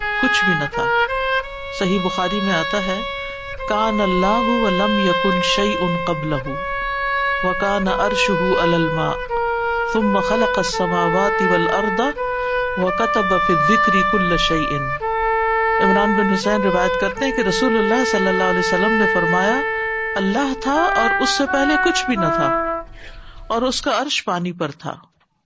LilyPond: \new Staff \with { instrumentName = "oboe" } { \time 4/4 \tempo 4 = 84 gis'4 ais'8 c''8 cis''2~ | cis''4 c''2.~ | c''4 cis''2 b'4~ | b'4 ais'4 b'4 a'4~ |
a'4 b'4 d''2~ | d''4 a'2 b'4 | a'1~ | a'4 g'4 fis'4 e'4 | }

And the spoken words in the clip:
کچھ بھی نہ تھا۔ صحیح بخاری میں آتا ہے، کان اللہ و لم یقن شعی ان قبل و کان ارش الما تم خلق السماوات والارض و کتب فی ذکری کل شعی ان عمران بن حسین روایت کرتے ہیں کہ رسول اللہ صلی اللہ علیہ وسلم نے فرمایا، اللہ تھا اور اس سے پہلے کچھ بھی نہ تھا، اور اس کا عرش پانی پر تھا۔